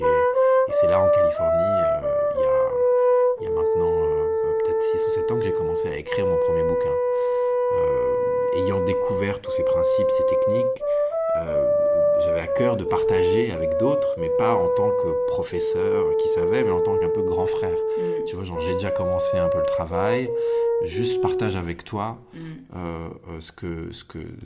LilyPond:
\new Staff \with { instrumentName = "horn" } { \time 4/4 \tempo 4 = 89 b'8 c''8 d''4 e''4 d''8 c''8 | b'4 a'2.~ | a'4 b'2.~ | b'2 c''2 |
d''8 e''8 d''4. cis''8 a'4 | cis''4 b'2 a'4~ | a'2.~ a'8 b'8 | cis''4. b'8 ais'4 fis'4 | }